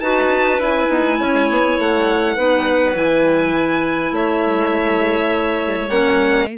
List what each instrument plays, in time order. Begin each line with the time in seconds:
0.00 bassoon D#4, clarinet F#4 B4, violin A5
0.59 bassoon E4, clarinet E4, violin G#5
0.89 bassoon D#4
1.19 bassoon C#4, clarinet C#5
1.49 bassoon B3
1.78 bassoon A3, violin F#5
2.35 bassoon B3, clarinet D#4 B4
2.94 bassoon E3, clarinet E4, violin G#5
4.11 bassoon A3, clarinet C#5, violin E5
5.89 bassoon A#3, clarinet C#4, violin F#5